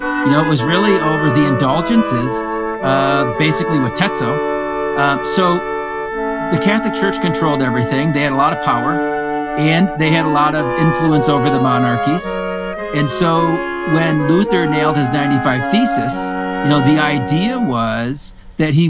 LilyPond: <<
  \new Staff \with { instrumentName = "flute" } { \time 4/4 \tempo 4 = 108 b'4 cis''4 d''4 e''8 d''8 | cis''4 d''4 cis''4 d''4~ | d''2. e''4~ | e''2. fis''4~ |
fis''2 a''4 gis''4 | fis''4 f''4 dis''2 | cis''2 fis''2 | f''4 fis''2. | }
  \new Staff \with { instrumentName = "oboe" } { \time 4/4 fis'8 gis'8 a'2 b'4 | a'1~ | a'1~ | a'1~ |
a'2. d''4 | cis''2. c''4 | gis'2 ais'4 gis'4~ | gis'4 ais'2. | }
  \new Staff \with { instrumentName = "clarinet" } { \time 4/4 d'4 e'4 fis'4 e'4~ | e'4 fis'4 g'8 e'8 fis'4~ | fis'2. cis'4~ | cis'2. d'4~ |
d'2 e'4 f'4 | fis'4 gis'4 ais'4 gis'8 fis'8 | f'4. dis'8 cis'4 c'4 | cis'1 | }
  \new Staff \with { instrumentName = "bassoon" } { \time 4/4 b4 a4 gis8 fis8 gis4 | a4 fis8 d8 a4 d4~ | d2. a4~ | a2. d'4 |
d4 d'4 cis'4 b4 | ais4 gis4 fis4 gis4 | cis4 cis'8 b8 ais4 gis4 | cis4 fis2. | }
>>